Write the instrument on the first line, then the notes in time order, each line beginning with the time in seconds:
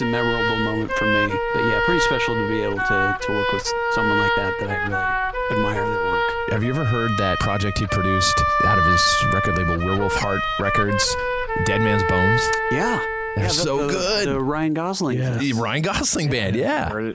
oboe
0.00 A#4
0.88 C5
1.29 A#4
2.76 F#4
3.20 B4
3.65 A#4
4.68 G#4
4.90 F#4
5.33 B4
5.74 A#4
6.61 D#5
7.88 D5
9.79 D#5
9.99 A#4
10.21 D#5
10.63 D5
10.87 C5
11.06 B4
11.47 A4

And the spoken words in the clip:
and memorable moment for me but yeah pretty special to be able to to work with someone like that that i really admire their work Have you ever heard that project he produced out of his record label Werewolf Heart Records, Dead Man's Bones? yeah They're yeah, the- so the- good. the ryan gosling The Ryan Gosling band, yeah.